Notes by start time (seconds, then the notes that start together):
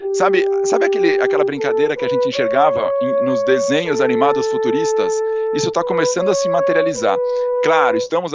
0.00 G4
1.56 A4
1.95 B4
2.32 C#5
3.84 A4
5.78 B4
6.16 C#5
6.94 B4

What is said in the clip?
Sabe, sabe aquele, aquela brincadeira que a gente enxergava em, nos desenhos animados futuristas? Isso está começando a se materializar. Claro, estamos